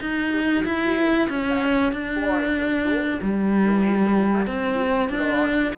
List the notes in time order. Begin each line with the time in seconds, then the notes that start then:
0.00 D#4
0.64 E4
1.29 C#4
1.92 D4
3.21 G3
4.47 C4
5.09 D4